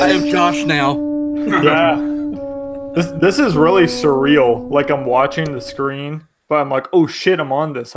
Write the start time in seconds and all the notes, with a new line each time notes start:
0.00 D4
2.33 C#4
3.52 B3
4.70 C#4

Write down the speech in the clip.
I have Josh now. yeah. This this is really surreal. Like I'm watching the screen, but I'm like, oh shit, I'm on this.